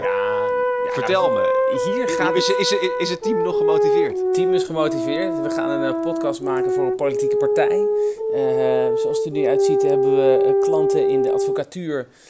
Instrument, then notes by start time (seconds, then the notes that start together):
horn
0.00 B4
1.16 C5
1.73 B4
3.22 A4
3.50 G#4
4.09 F#4
4.68 E4
6.40 F#4
6.99 G#4
8.16 A4
9.31 G4